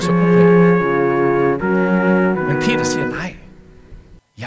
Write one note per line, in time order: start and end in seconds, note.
0.00 0.80 F3
0.00 0.79 G#4
0.00 1.60 G#4
0.00 1.58 C#5
0.79 1.59 C#3
0.79 1.58 F4
1.59 2.36 F#3
1.59 2.38 C#4
1.59 3.17 F#4
1.59 2.35 A#4
2.35 3.15 D#3
2.35 3.19 B3
2.35 3.14 B4